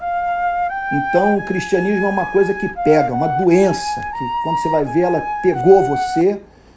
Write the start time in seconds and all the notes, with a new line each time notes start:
0.00 F5
0.69 G5
1.35 G#5
2.75 F5
3.10 F#5
3.48 G#5
4.12 A#5
4.85 G#5
5.53 F#5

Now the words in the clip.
Então, o cristianismo é uma coisa que pega, uma doença, que quando você vai ver, ela pegou você,